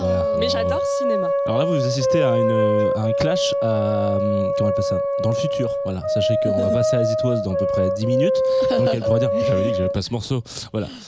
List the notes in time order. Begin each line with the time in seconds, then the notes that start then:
0.00 C#5
2.00 C5
3.00 C#5
6.00 D#5
7.50 C#5
8.01 C5
9.00 C#5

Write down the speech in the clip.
voilà. Mais j'adore cinéma. Alors là, vous assistez à, une, à un clash à, hum, comment elle appelle ça? Dans le futur. Voilà. Sachez qu'on va passer à As It Was dans à peu près 10 minutes. Donc elle pourra dire J'avais dit que j'avais pas ce morceau. Voilà.